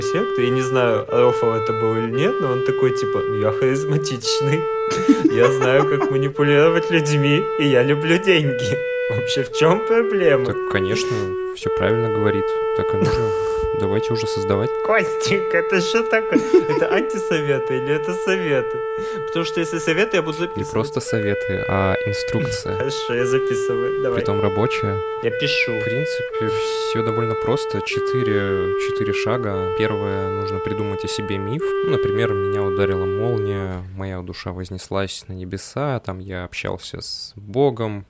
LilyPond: \new Staff \with { instrumentName = "clarinet" } { \time 4/4 \tempo 4 = 57 g'4 a'4 g'2 | a'4 g'4 a'2 | b'4 a'8 g'8 fis'4 a'4~ | a'1~ |
a'1 | b'4. a'8 g'4 a'4 | b'4 a'4. g'4. | a'2 g'2 | }